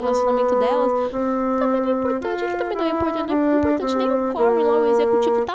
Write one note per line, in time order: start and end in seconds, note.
0.00 1.09 B3
1.12 2.21 C4
2.21 2.74 F4
2.74 3.28 E4
3.28 3.80 D4
3.80 4.35 C4
4.37 5.46 A#3